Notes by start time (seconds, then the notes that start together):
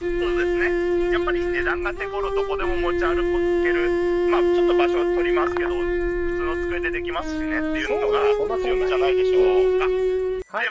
0.01 F4
1.96 G4
2.61 F4
7.18 D#4
7.84 G#4
8.48 F#4